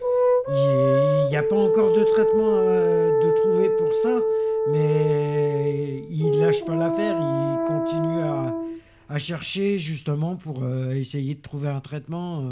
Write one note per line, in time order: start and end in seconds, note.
0.00 0.44 B4
0.44 1.32 C#5
1.32 6.17 A4
6.20 6.60 G#4
6.60 8.81 E4